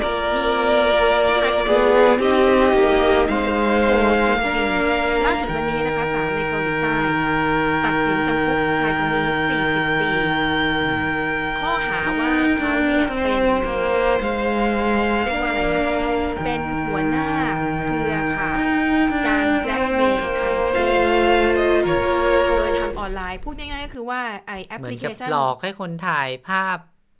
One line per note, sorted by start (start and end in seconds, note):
0.00 1.66 A#3
0.00 2.21 F4
0.00 1.65 A#4
0.00 2.18 D5
1.66 2.18 B3
1.66 2.19 G#4
2.18 2.73 C4
2.18 4.39 D#4
2.18 3.28 G4
2.18 3.27 D#5
2.73 3.27 A#3
3.27 4.37 G#3
3.27 4.38 C5
3.27 5.45 F5
4.37 5.46 A#3
4.37 5.50 D4
4.37 13.15 A#4
5.48 12.02 D#3
5.48 15.31 D#4
5.48 14.21 G5
12.03 12.58 D#4
12.58 13.08 D4
13.08 13.62 C4
13.15 15.29 C5
13.65 14.19 A#3
14.20 15.26 G#3
14.20 16.35 F5
15.26 16.35 A#3
15.26 16.37 D4
15.26 19.65 A#4
16.35 18.55 D#3
16.35 20.74 D#4
16.35 20.72 G5
18.55 19.09 D#4
19.10 19.63 D4
19.63 20.17 C4
19.63 21.82 C5
20.20 20.74 A#3
20.73 21.84 A3
20.73 22.92 F4
20.73 21.55 F5
21.56 21.83 D#5
21.82 22.93 A#3
21.82 22.91 A#4
21.82 22.95 C#5